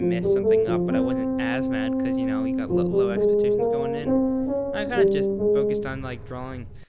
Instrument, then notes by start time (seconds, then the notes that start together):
tuba
0.00 F3
0.23 G3
0.43 A3
0.67 F3
0.88 C4
2.69 F3
2.92 G3
3.15 G#3
3.58 A#3
4.05 C4
4.47 C#4
4.95 G3
5.38 G#3